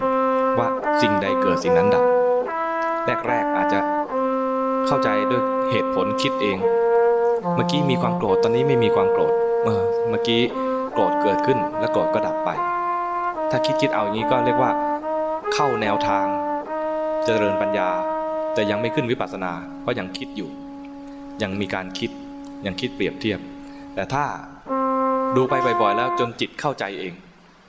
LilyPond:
\new Staff \with { instrumentName = "trombone" } { \time 4/4 \tempo 4 = 73 c'4 d'8 c'8 b4 e'4 | d'4 c'2. | ais4 f4 ais2~ | ais8. c'8 d'4 dis'4 f'8.~ |
f'16 dis'4 d'4 dis'8 gis'8 d'8.~ | d'16 dis'2. cis'8.~ | cis'1~ | cis'2 c'4 f'4 | }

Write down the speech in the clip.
ว่าสิ่งใดเกิดสิ่งนั้นดับแรกๆอาจจะเข้าใจด้วยเหตุผลคิดเองเมื่อกี้มีความโกรธตอนนี้ไม่มีความโกรธเมื่อกี้โกรธเกิดขึ้น แล้วโกรธก็ดับไปถ้าคิดคิดเอาอย่างนี้ก็เรียกว่าเข้าแนวทางเจริญปัญญาแต่ยังไม่ขึ้นวิปัสสนา เพราะยังคิดอยู่ยังมีการคิดยังคิดเปรียบเทียบแต่ถ้าดูไปบ่อยๆ แล้วจนจิตเข้าใจเอง